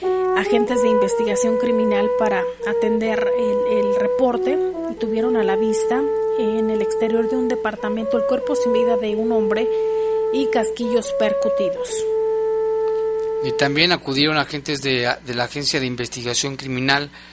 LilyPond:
\new Staff \with { instrumentName = "horn" } { \time 4/4 \tempo 4 = 139 fis'4 gis'8 b'4 ais'8 b'4~ | b'2 ais'4 b'4~ | b'2 fis'4 e'8 a'8~ | a'1~ |
a'2 b'8 cis''4 b'8~ | b'4 a'2.~ | a'4 b'8 cis''4.~ cis''16 b'16 a'8~ | a'1 | }